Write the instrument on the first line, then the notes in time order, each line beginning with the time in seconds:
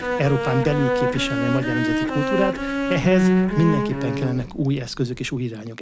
cello
0.00 B3
0.22 A#3
0.67 B3
1.16 C#4
1.63 D#4
2.08 C4
2.55 C#4
3.02 F#3
3.49 G#3
3.90 C#3